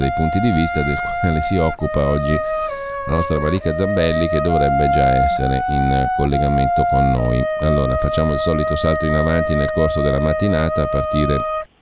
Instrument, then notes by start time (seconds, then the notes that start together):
flute
0.00 F5
1.79 D#5
2.69 C#5
3.60 D#5
4.48 F5
5.37 F#5
6.30 F5
7.16 D#5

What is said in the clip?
dei punti di vista del quale si occupa oggi la nostra Marica Zambelli che dovrebbe già essere in collegamento con noi. Allora facciamo il solito salto in avanti nel corso della mattinata a partire